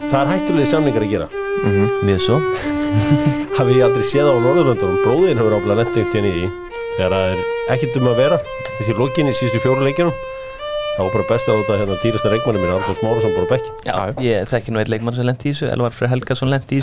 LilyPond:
\new Staff \with { instrumentName = "violin" } { \time 4/4 \tempo 4 = 139 d'2. g'4~ | g'4 fis'4 d'2 | g'4. f'4. g'4 | f'2.~ f'8 ais'8~ |
ais'2~ ais'8 d''4 c''8~ | c''1~ | c''8 d''4 c''2 d''8~ | d''4 c''8 ais'8 a'2 | }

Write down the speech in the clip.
Það er hættulegi samningar að gera. Mjög svo. Hafi ég aldrei séð á Norðurlöndunum? Bróðin hefur einhvern veginn í því þegar það er ekkert um að vera. Þessi lokin í sístu fjóru leikjunum þá er bara best að láta hérna dýrasta leikmanni mín Arnóð Smárasson bara á bekki Já, ég þekki nú eitt leikmann sem lendi í þessu Elvar Freyr Helgason lendi í